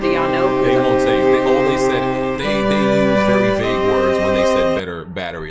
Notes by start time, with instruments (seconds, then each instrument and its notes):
0.00 cello C3, viola D#4, violin G4 C5
2.39 cello G3, viola G4, violin B4 D5
3.61 cello C4, violin C5 D#5